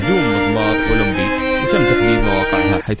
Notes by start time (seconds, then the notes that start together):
0.00 A#3 D4 A#4 F5
0.54 D#4 G5
0.83 D4
1.12 C4 C5 G#5
1.39 G5
1.65 D4 F4 F5
1.98 A#4
2.21 D#4 G5
2.50 D4